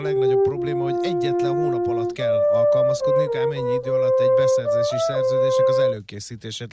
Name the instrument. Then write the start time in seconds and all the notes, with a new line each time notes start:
horn
0.00 G4
0.53 F4
2.18 D5
3.00 C5
3.26 A#4
3.55 B4
3.83 C5
4.64 D5
4.90 E5
5.13 C5